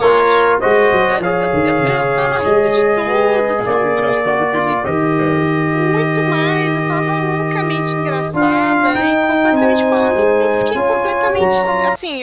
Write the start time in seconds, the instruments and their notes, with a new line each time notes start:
0.00 tuba A#3, trombone F4, horn A#4, trumpet C#5
0.59 tuba G#3, trombone F#4, horn C5, trumpet D#5
0.92 tuba F#3
1.19 tuba F3, trombone G#4, horn C#5, trumpet F5
1.53 tuba D#3
1.79 tuba C#3
2.44 tuba G#3, trumpet D#5
3.07 horn B4
3.63 tuba A#3, horn A#4, trumpet D5
4.24 trombone F#4
4.54 trombone F4
4.84 tuba D#3, trombone G4, trumpet D#5
8.33 tuba D4, trombone F4, trumpet F5
8.94 tuba D#4, trombone D#4, trumpet G5
9.51 tuba C4, horn C5, trumpet G#5
10.15 tuba G#3
10.74 tuba C#4, trombone F4, horn C#5
11.34 tuba F#3, trombone F#4, trumpet A#5
11.66 trombone F4